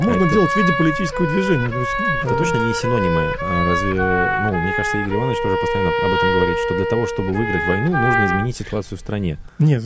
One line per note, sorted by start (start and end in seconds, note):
0.00 1.12 C#5
1.12 1.68 B4
1.70 2.25 C#5
2.25 2.82 A#4
2.82 3.37 B4
3.37 3.94 C#5
3.96 4.51 F#4
4.51 5.08 G#4
5.09 7.33 A#4
7.33 7.89 G#4
7.91 8.48 G4